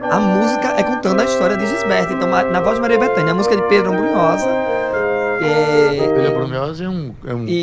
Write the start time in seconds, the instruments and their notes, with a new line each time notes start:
0.00 tuba B3, trombone D4, horn D5, trumpet G5
1.03 tuba C4, trombone G4, horn C5, trumpet E5
1.56 tuba C#4, horn A#4
2.09 tuba C4, horn C5
2.62 tuba A#3
2.83 tuba A3, trombone F4, trumpet F5
3.37 tuba A#3, horn A#4, trumpet D5
3.86 trombone D#4, tuba D#4, trumpet G5
4.14 tuba D4
4.38 tuba C4, horn C5
4.66 tuba A#3
4.92 tuba G#3, trumpet F5
5.42 tuba A#3, trombone D4, horn A#4
5.73 horn G#4
5.95 tuba D#3, trombone A#3, horn G4, trumpet D#5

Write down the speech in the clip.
A música é contando a história de Gisberta. Então, na voz de Maria Bethânia, a música é de Pedro Brunhosa. É, Pedro e- Brunhosa é um, é um